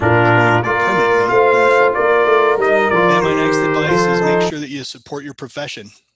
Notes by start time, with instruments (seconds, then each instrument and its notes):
0.00 tuba A#2, trombone D4, horn F4, trumpet A#4
0.62 tuba A#3, trombone F4, horn A#4, trumpet D5
1.28 tuba A3, horn C5, trumpet F5
1.94 tuba A#3, horn A#4, trumpet D5
2.25 tuba A3
2.57 tuba G3, trombone D#4, trumpet D#5
2.90 tuba F3, trombone F4, trumpet D5
3.21 tuba D#3, trombone G4, trumpet C5
3.86 tuba F3, trombone F4, horn A4
4.21 trombone D#4